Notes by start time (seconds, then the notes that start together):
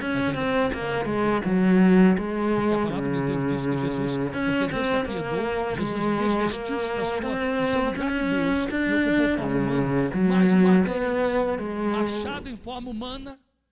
0.00 C#4
0.34 C4
0.73 A#3
1.05 G#3
1.44 F#3
2.17 G#3
2.89 C#3
4.33 C#4
4.71 C4
5.05 A#3
5.78 G#3
6.51 A#3
7.22 C4
7.96 C#4
8.70 D4
9.38 C#3
10.13 F#3
10.86 B3
11.58 G#3